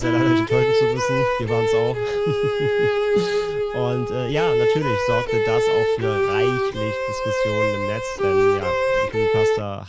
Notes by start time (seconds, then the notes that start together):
0.02 E4
0.48 A4
0.95 B4
1.47 A4
1.93 G#4
4.33 A4
4.81 B4
5.27 A4
6.00 G4
6.74 C5
8.17 G4
8.62 C5
9.12 A4